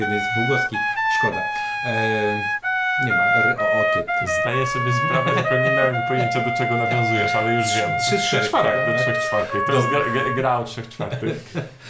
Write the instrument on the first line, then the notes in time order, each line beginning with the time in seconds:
trumpet
0.00 F#5
0.72 G#5
0.96 A5
1.31 G#5
2.62 F#5
3.09 F5
3.57 D#5
4.07 F5
4.26 D#5
4.51 C#5
5.44 D#5
5.92 F5
8.54 D#5
9.49 C#5